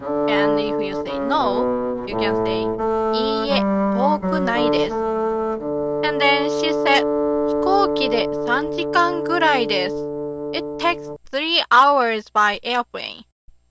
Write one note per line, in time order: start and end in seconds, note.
0.00 1.03 D3
1.06 1.38 C#3
1.38 2.07 B2
2.09 2.77 A2
2.77 3.47 A3
3.48 4.18 G3
4.21 4.52 F#3
4.52 4.87 D3
4.88 5.58 A3
5.58 11.16 D3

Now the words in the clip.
and if you say no, you can say いいえ、遠くないです。And then she said 飛行機で3時間ぐらいです。It takes 3 hours by airplane.